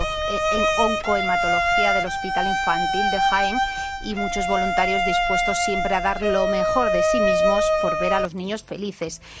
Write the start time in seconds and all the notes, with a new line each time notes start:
0.00 D#5
1.03 F5
2.05 G5
4.16 F5
6.22 D#5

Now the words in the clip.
eh, en oncohematología del Hospital Infantil de Jaén y muchos voluntarios dispuestos siempre a dar lo mejor de sí mismos por ver a los niños felices.